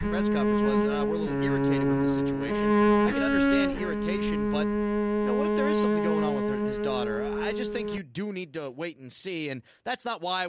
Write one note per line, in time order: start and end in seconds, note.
0.02 1.26 G#3
1.26 2.48 C#3
2.48 3.11 G#3
3.11 3.73 C#4
3.78 7.98 G#3